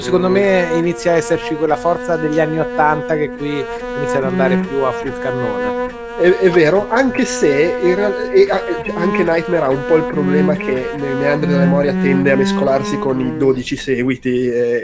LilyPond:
\new Staff \with { instrumentName = "cello" } { \time 4/4 \tempo 4 = 142 b,4 b4 ais2 | b1 | ais4 b4 fis4 ais4 | b2 ais2 |
b1 | ais4 gis4 ais4 b4 | fis4 gis8 ais8 b4 f4 | fis4 g4 gis4 dis4 | }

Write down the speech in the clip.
secondo me inizia a esserci quella forza degli anni 80 che qui inizia ad andare più a full cannone. È, è vero, anche se in anche Nightmare ha un po' il problema che nei meandri della memoria tende a mescolarsi con i 12 seguiti e,